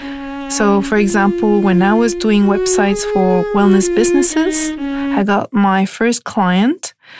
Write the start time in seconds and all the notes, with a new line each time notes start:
0.00 C#4
0.96 F4
2.40 F#4
2.87 G#4
3.59 F#4
3.81 F4
4.30 D#4
4.77 C#4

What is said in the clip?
So, for example, when I was doing websites for wellness businesses, I got my first client